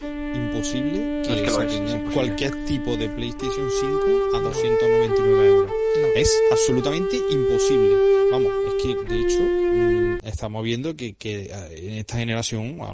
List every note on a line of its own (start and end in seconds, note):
0.01 3.39 D4
3.39 4.52 G4
4.54 5.07 A4
5.07 5.64 G4
5.68 6.79 A4
6.79 9.06 G4
9.07 10.20 F4